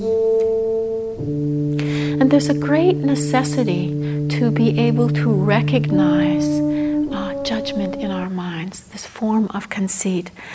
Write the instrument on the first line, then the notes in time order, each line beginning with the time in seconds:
tuba
0.00 A3
1.19 D3
5.89 D4
7.07 C#4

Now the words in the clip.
And there's a great necessity to be able to recognize uh, judgment in our minds, this form of conceit.